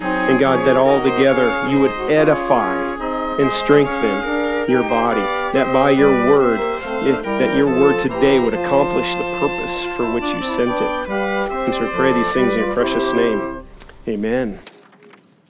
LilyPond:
<<
  \new Staff \with { instrumentName = "oboe" } { \time 4/4 \tempo 4 = 141 gis'4 cis''4 dis''4 f''4 | dis''4 cis''2 dis''4~ | dis''4 f''2 g''4 | f''4 dis''4 d''4 e''4 |
f''4 g''4 a''4 ais''4 | a''1~ | a''4 g''4 f''4 e''8 d''8~ | d''2 c''2 | }
  \new Staff \with { instrumentName = "viola" } { \time 4/4 dis'4 gis'4 ais'8 c''8 cis''4 | c''4 gis'2. | c''4 cis''4 ais'4. c''8 | d''4 c''4 b'4 c''4~ |
c''4 ais'4 a'4 c''4~ | c''1 | d''2 b'4 c''4~ | c''4 b'4 g'2 | }
  \new Staff \with { instrumentName = "saxophone" } { \time 4/4 c'4 cis'4 fis'4 gis'4~ | gis'8 fis'8 f'2 dis'4 | gis'2. g'4~ | g'1 |
c'8 d'8 e'4 f'4 g'4 | f'1~ | f'8 e'8 d'4 g'2 | a'4 g'8 f'8 e'2 | }
  \new Staff \with { instrumentName = "bassoon" } { \time 4/4 fis4 f4 dis4 cis4 | gis,4 cis4 cis'4 c'4 | gis4 cis'4 d'4 dis'4 | b4 c'4 g4 c'8 ais8 |
a4 g4 f4 e4 | f2. f'8 e'8 | d'8 c'8 b4 g4 c'4 | f4 g4 c2 | }
>>